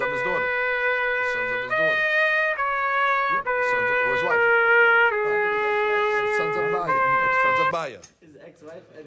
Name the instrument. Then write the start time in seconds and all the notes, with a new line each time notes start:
trumpet
0.00 B4
1.69 D#5
2.56 C#5
3.45 B4
4.30 A#4
5.11 G#4
6.86 C5